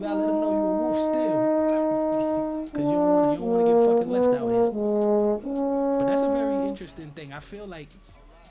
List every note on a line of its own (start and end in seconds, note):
0.00 2.70 D#4
2.73 3.38 D4
3.38 4.05 A#3
4.05 4.39 B3
4.39 4.72 A#3
4.72 5.39 G#3
5.43 6.78 C#4